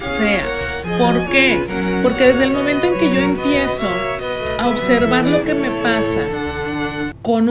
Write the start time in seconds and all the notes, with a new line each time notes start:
0.00 C#4 G#4 C#5 F5
0.40 A#3 A#4 F#5
0.83 F3 G#4 D#5 G#5
1.04 F#4
1.25 C#3 F4 C#5
1.46 B4
1.66 F#3 C#4 A#4 F#5
2.08 A#3 F#4 C#5
2.51 B3 D#5
2.73 B4
2.90 F#3 C#5
3.15 A#4
3.35 B3 B4 D#5
3.77 A#3 C#5 E5
4.19 B3 B4 D#5
4.39 A3
4.62 G#3 B3 E5
4.82 F#3
5.03 E3 E4 A4
5.23 G#4 D5
5.44 A3 A4 C#5
5.86 A2
6.30 D3 D4 F#5